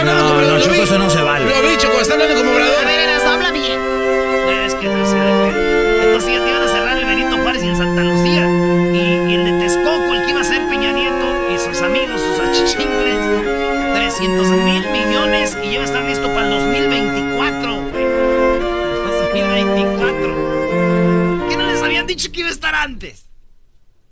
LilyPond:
<<
  \new Staff \with { instrumentName = "violin" } { \time 4/4 \tempo 4 = 87 d''2 e''4 f''4 | g''4 e''2 d''4 | f''4 g''2 a''4~ | a''4 gis''2.~ |
gis''4. fis''2 f''8~ | f''8 ais''4 gis''4 f''4.~ | f''2 c''4 d''4~ | d''4 c''2 ais'4 | }
  \new Staff \with { instrumentName = "violin" } { \time 4/4 a'4 d''4 cis''4 d''4~ | d''4 c''2 ais'4 | a'4 d''4 c''2~ | c''2.~ c''8 cis''8~ |
cis''4 c''8 ais'4 gis'4. | cis''4. c''4 gis'4.~ | gis'2 f'2 | g'2 f'2 | }
  \new Staff \with { instrumentName = "viola" } { \time 4/4 f'2 a'2 | g'1 | f'2 e'4 f'4~ | f'1~ |
f'4. fis'8 f'8 dis'4 cis'8~ | cis'8 fis'4 dis'4 cis'4.~ | cis'2 c'4 ais4~ | ais2 a4 d'4 | }
  \new Staff \with { instrumentName = "cello" } { \time 4/4 d'4 ais4 a4 d'4 | b4 c'2 g4 | d'8 a8 ais4 c'4 f4~ | f2 f'4 dis'8 cis'8 |
c'8 ais8 cis'8 dis'8 cis'8 c'8 gis8 cis'8 | ais8 fis4 gis4 cis4.~ | cis2 a4 ais4 | g4 dis4 f4 ais,4 | }
>>